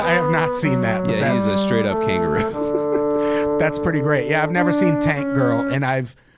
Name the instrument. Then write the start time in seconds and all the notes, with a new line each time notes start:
bassoon
0.00 B3
0.62 F#3
1.26 G3
1.88 A3
2.51 D3
4.54 D4
5.15 C#4